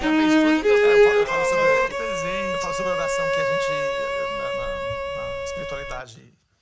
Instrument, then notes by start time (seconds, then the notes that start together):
violin
0.01 D#4
0.62 G#4
1.27 C5
1.90 C#5